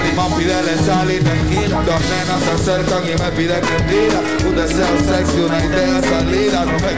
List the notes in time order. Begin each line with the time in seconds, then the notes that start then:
0.00 D#3
3.86 D#4
4.86 D4
5.78 C4